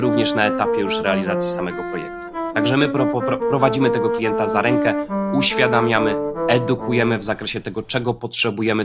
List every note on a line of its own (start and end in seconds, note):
0.00 0.41 D4
0.41 0.62 C4
0.62 0.82 A#3
0.82 1.04 A3
1.04 1.24 G3
1.24 1.66 F3
1.68 2.32 F4
2.32 2.53 E4
2.54 2.74 D4
2.74 2.94 C#4
2.94 3.15 D4
3.19 3.39 C4
3.39 3.57 A#3
3.57 3.78 A3
3.79 4.21 A#3
4.22 4.64 A3
4.64 5.06 D4
5.08 5.48 G3
5.48 5.90 A3
5.94 6.33 D3
6.33 6.75 E3
6.77 7.19 A2